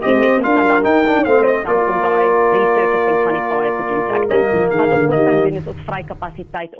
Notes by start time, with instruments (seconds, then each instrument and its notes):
0.00 tuba C4, trombone G4, horn C5, trumpet D#5
0.42 tuba D4, trombone F4, horn A#4, trumpet F5
0.83 trombone D#4, tuba D#4, trumpet G5
1.06 trombone D4
1.23 tuba A3, trombone C4, horn C5, trumpet F5
1.46 trumpet D#5
1.65 tuba A#3, trombone F4, horn A#4, trumpet D5
4.08 tuba G#3
4.28 tuba G3, trombone A#3, trumpet D#5
4.52 tuba F3
4.69 tuba D#3, horn G#4, trumpet F5
4.92 tuba D3
5.10 tuba D#3, horn G4, trumpet D#5